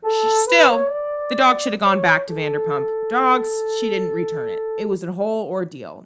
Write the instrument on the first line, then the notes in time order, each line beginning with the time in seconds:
horn
0.02 A4
0.46 B4
0.69 C#5
0.88 D5
1.81 C#5
2.28 A4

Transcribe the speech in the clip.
She still the dog should have gone back to Vanderpump Dogs. She didn't return it. It was a whole ordeal.